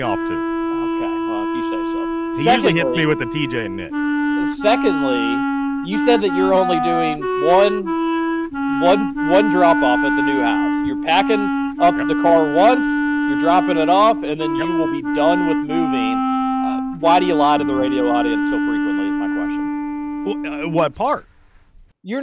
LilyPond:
\new Staff \with { instrumentName = "clarinet" } { \time 4/4 \tempo 4 = 92 e'1~ | e'2 d'4 cis'4~ | cis'4 d'8 cis'8 b4 fis'4 | e'4 cis'4 d'2~ |
d'4 cis'4 d'2~ | d'2 e'4 d'4 | c'2 d'2~ | d'1 | }